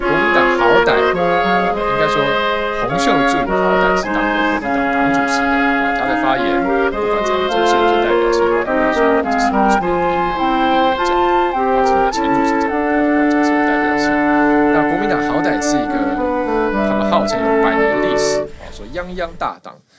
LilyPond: <<
  \new Staff \with { instrumentName = "flute" } { \time 4/4 \tempo 4 = 104 cis''4. dis''8 f''4 dis''4~ | dis''4 f''4 dis''4 gis''4 | f''1 | dis''4 f''4 cis''4 dis''4 |
f''8 g''8 gis''4 g''4 a''4 | g''4 a''4 fis''2~ | fis''1~ | fis''4 e''4.~ e''16 d''4~ d''16 | }
  \new Staff \with { instrumentName = "oboe" } { \time 4/4 gis'4 ais'8 c''8 cis''4 c''4~ | c''4 cis''4 ais'4 c''4 | gis'2.~ gis'8 ais'8 | c''2~ c''8 ais'16 gis'16 g'4 |
gis'8 ais'8 c''2.~ | c''8 ais'8 a'2.~ | a'1 | b'2 a'2 | }
  \new Staff \with { instrumentName = "clarinet" } { \time 4/4 f'4. fis'8 gis'2~ | gis'2 fis'4 dis'4 | cis'2~ cis'8 dis'8 f'8 g'8 | gis'8 fis'8 f'2 dis'8 cis'8 |
c'4 f'4 e'4 f'4 | g'4 e'4 d'2~ | d'1~ | d'2 cis'4 fis'4 | }
  \new Staff \with { instrumentName = "bassoon" } { \time 4/4 cis'8 c'8 ais4 f8 fis8 gis4~ | gis4 cis'4 fis4 gis4 | cis2. cis'4 | gis4 a4 ais4 c'8 ais8 |
gis8 g8 f4 c'4 f'4 | c'4 cis'4 d'2 | d2. d'8 cis'8 | b8 a8 g4 a4 d4 | }
>>